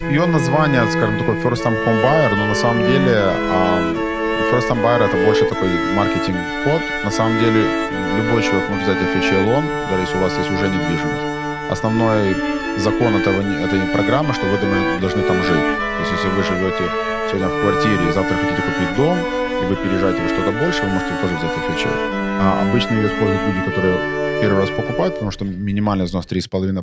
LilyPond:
<<
  \new Staff \with { instrumentName = "violin" } { \time 4/4 \tempo 4 = 76 b'2 cis''4 d''4 | e''4 cis''4 b'8 a'8 e''4 | fis''4 e''4 fis''4 g''4 | fis''2. a''4~ |
a''8 g''8 fis''4 g''4 fis''4 | e''2 fis''2~ | fis''4 e''4 fis''2 | e''2 d''2 | }
  \new Staff \with { instrumentName = "oboe" } { \time 4/4 gis'2 a'2 | b'4 a'4 gis'4 a'4~ | a'1~ | a'1~ |
a'2 b'8 cis''8 d''4~ | d''4 cis''4 d''4 a'4 | b'4. a'4. b'4~ | b'4 a'2. | }
  \new Staff \with { instrumentName = "viola" } { \time 4/4 e'2. fis'4 | e'2 d'4 e'4 | d'4 e'4 d'4 cis'4 | d'2. e'8 d'8 |
e'4 d'4. e'8 fis'8 d'8 | b'4 a'2 d'4~ | d'4 e'4 d'2~ | d'4 cis'4 fis'2 | }
  \new Staff \with { instrumentName = "cello" } { \time 4/4 e2 a4 gis8 fis8 | gis4 a4 b4 cis'4 | d'4 cis'4 b4 a4 | d2. cis'4~ |
cis'4 d'4 b4 a4 | gis4 a4 d4 d'8 cis'8 | b4 cis'4 d'8 cis'8 b8 a8 | g4 a4 d2 | }
>>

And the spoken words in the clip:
ее название, скажем, такой First Time Home Buyer, но на самом деле First Time Buyer это больше такой маркетинг-ход. На самом деле любой человек может взять FHA лон, даже если у вас есть уже недвижимость. Основной закон этого, этой программы, что вы должны там жить. То есть если вы живете сегодня в квартире и завтра хотите купить дом, и вы переезжаете во что-то больше, вы можете тоже взять FHA. А обычно ее используют люди, которые первый раз покупают, потому что минимальный взнос 3,5%,